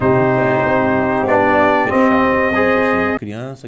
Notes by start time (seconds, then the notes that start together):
0.00 C3 D#4 G4 C5
0.64 C4
1.27 B3 D4 D5
1.89 C4 D#5
2.55 G#4 C5